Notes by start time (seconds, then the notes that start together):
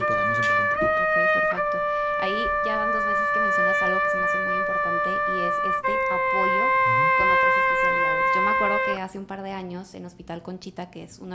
0.00 D5
0.75 D#5
1.57 D5
5.83 C5